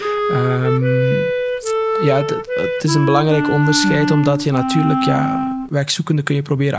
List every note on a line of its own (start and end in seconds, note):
0.00 0.60 G#4
0.61 0.81 A4
0.81 1.63 B4
1.63 2.44 A4
2.47 2.84 B4
2.84 3.25 E4
3.27 4.48 D4
4.48 5.69 C4